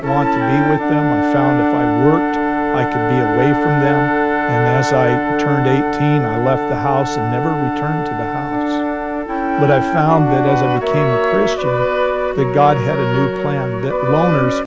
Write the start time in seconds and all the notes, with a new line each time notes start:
0.00 C#4 E4 A4 A5
0.40 G5
0.77 D4 F#5
2.33 D3
8.49 D4
9.26 C#4 E4 G5
10.03 D4 F#4 F#5
10.44 B4
10.80 A#3 C#5 E5
11.56 B3 B4 D5
12.34 F#3 A#4 C#5
13.87 B3 B4 D5
14.26 C#4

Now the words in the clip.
want to be with them. I found if I worked, I could be away from them. And as I turned 18, I left the house and never returned to the house. But I found that as I became a Christian, that God had a new plan, that loners